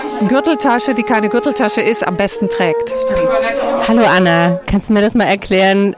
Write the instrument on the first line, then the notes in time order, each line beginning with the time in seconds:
horn
0.00 G#4
2.32 A#4
2.88 C5
3.46 C#5